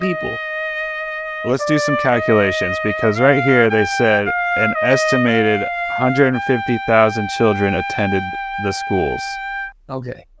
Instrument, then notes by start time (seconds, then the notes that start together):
trumpet
0.00 D#5
1.58 D5
2.10 D#5
3.14 F5
3.69 G5
4.25 F5
4.74 D#5
5.27 F5
6.33 G5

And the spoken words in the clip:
people? Let's do some calculations because right here they said an estimated 150,000 children attended the schools. Okay,